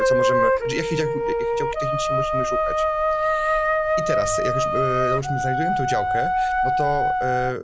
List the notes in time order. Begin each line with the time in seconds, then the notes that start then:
0.00 C5
0.59 A#4
1.74 D#5
5.21 F#5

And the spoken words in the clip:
e, co możemy, znaczy jakie działki, jakie działki technicznie musimy szukać. I teraz, jak już załóżmy, znajdujemy tę działkę, no to